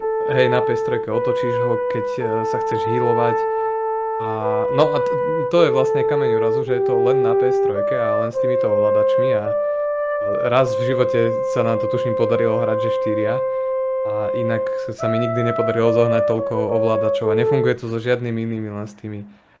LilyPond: \new Staff \with { instrumentName = "horn" } { \time 4/4 \tempo 4 = 108 a'2 b'2 | a'1 | b'2 a'2 | g'2 d''4 c''4~ |
c''4 d''2 c''4~ | c''1~ | c''2. e''4~ | e''8 d''4 cis''16 b'16 cis''4 a'4 | }